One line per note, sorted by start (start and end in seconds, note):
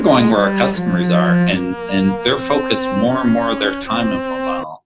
0.00 0.34 G#3
0.34 0.73 G3
0.77 1.53 F3
1.53 2.31 A#3
2.32 3.07 C4
3.07 3.85 C#4
3.86 4.64 C4